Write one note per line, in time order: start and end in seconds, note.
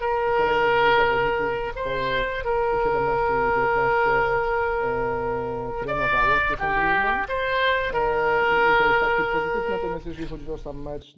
0.00 1.72 A#4
1.75 2.44 C5
2.44 5.87 A#4
5.87 6.56 D5
6.58 7.27 G4
7.28 7.93 C5
7.93 10.00 A#4